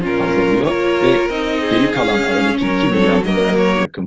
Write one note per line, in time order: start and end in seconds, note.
0.00 0.64 A#2
0.00 0.65 C#4
0.00 0.65 F4
0.00 0.64 A#4
0.64 1.28 A#3
0.64 1.31 F4
0.64 1.60 A#4
0.64 1.28 C#5
1.28 1.93 C4
1.28 1.95 D#4
1.28 1.92 D#5
1.60 2.57 G#4
1.92 2.60 C#4
1.92 2.90 C#4
1.92 2.56 F5
2.58 3.85 F#3
2.58 2.92 A#4
2.58 3.23 C#5
2.90 3.22 C4
2.90 3.24 A4
3.24 3.85 A#3
3.24 3.85 A#4
3.24 3.56 D#5
3.57 3.85 C#5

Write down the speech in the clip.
azalıyor ve geri kalan aradaki 2 milyar dolara yakın